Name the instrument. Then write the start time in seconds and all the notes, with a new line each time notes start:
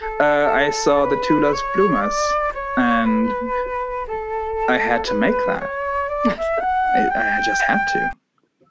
flute
0.00 A4
1.02 B4
1.52 C#5
2.01 D5
2.54 C#5
3.04 B4
4.07 A4
5.06 B4
5.60 C#5
6.08 D5
6.37 E5
6.60 F#5
7.10 G5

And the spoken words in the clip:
uh, I saw the Tula's bloomers, and mm-hmm. I had to make that. I, I just had to.